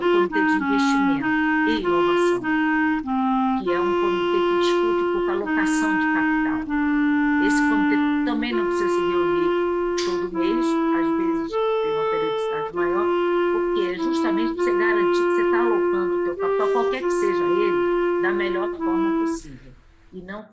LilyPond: \new Staff \with { instrumentName = "clarinet" } { \time 4/4 \tempo 4 = 99 f'8 dis'8 cis'4 dis'4 f'4 | dis'4 c'4 f'2~ | f'4 dis'2 d'4~ | d'2 f'2~ |
f'4 e'2 a'4~ | a'4 f'2 e'4 | f'2. g'4 | f'2. e'4 | }